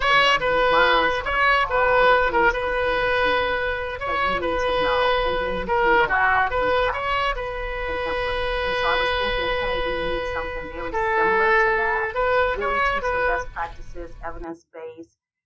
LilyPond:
\new Staff \with { instrumentName = "oboe" } { \time 4/4 \tempo 4 = 143 cis''4 b'2 cis''4 | b'4. ais'8 b'2~ | b'4. cis''4 b'4.~ | b'4. ais'4 fis'4 b'8~ |
b'8 cis''4 b'2~ b'8~ | b'1~ | b'2 a'2~ | a'4 b'4 cis''4 b'4 | }